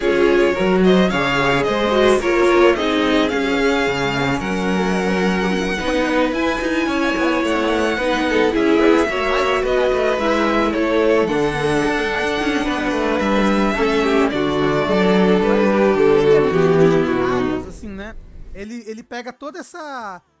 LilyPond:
<<
  \new Staff \with { instrumentName = "violin" } { \time 4/4 \tempo 4 = 109 cis''4. dis''8 f''4 dis''4 | cis''4 dis''4 f''2 | fis''2.~ fis''8 gis''8~ | gis''4. fis''2 e''8~ |
e''4. dis''4 e''4 cis''8~ | cis''8 fis''2.~ fis''8 | e''2 d''2 | b'4 a'4 g'4 fis'4 | }
  \new Staff \with { instrumentName = "violin" } { \time 4/4 gis'4 ais'8 c''8 cis''4 c''4 | ais'4 gis'2. | ais'2~ ais'8 b'4.~ | b'8 cis''2 b'8 a'8 gis'8~ |
gis'8 cis''4 b'2 a'8~ | a'2. b'4~ | b'4 a'8 g'8 fis'4 a'4~ | a'8 g'4 fis'4 e'4 dis'8 | }
  \new Staff \with { instrumentName = "viola" } { \time 4/4 f'4 fis'4 gis'4. fis'8 | f'4 dis'4 cis'2~ | cis'2~ cis'8 dis'4 e'8~ | e'2~ e'8 dis'4 e'8~ |
e'8 fis'2 e'4.~ | e'8 d'2.~ d'8~ | d'4 cis'4 d'2~ | d'4.~ d'16 c'16 b2 | }
  \new Staff \with { instrumentName = "cello" } { \time 4/4 cis'4 fis4 cis4 gis4 | ais4 c'4 cis'4 cis4 | fis2~ fis8 b4 e'8 | dis'8 cis'8 b8 a4 b4 cis'8 |
b8 ais4 b8 a8 gis4 a8~ | a8 d4 d'4 cis'8 b8 a8 | g4 a4 d4 fis4 | g4 d4 e4 b,4 | }
>>